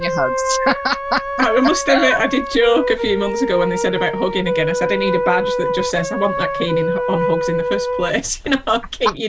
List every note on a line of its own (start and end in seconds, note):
0.00 0.72 C5
0.72 2.58 C#5
2.59 2.96 B4
2.96 4.44 A#4
4.44 5.92 B4
5.94 6.66 C#5
6.66 8.14 B4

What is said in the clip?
your hugs. I must admit, I did joke a few months ago when they said about hugging again. I said I need a badge that just says I want that keen in, on hugs in the first place. You know, I'll keep your